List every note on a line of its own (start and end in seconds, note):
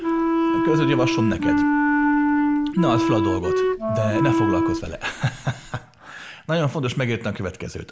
0.00 1.37 E4
1.37 2.73 D4
2.73 3.40 E4
3.40 3.74 F#4
3.77 4.10 A3
4.10 4.79 E4